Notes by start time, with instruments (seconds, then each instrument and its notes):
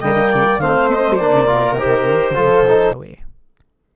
0.00 bassoon G3, trombone A#3, viola D#5, clarinet G5
0.31 viola D5
0.59 bassoon A3, trombone C4, viola C5, clarinet F5
0.91 clarinet D#5
1.15 bassoon A#3, trombone D4, clarinet D5
1.46 trombone F4, viola A#4
1.76 bassoon D#3, trombone G4, clarinet C5
2.34 bassoon F3, trombone F4, viola A4
2.67 trombone D#4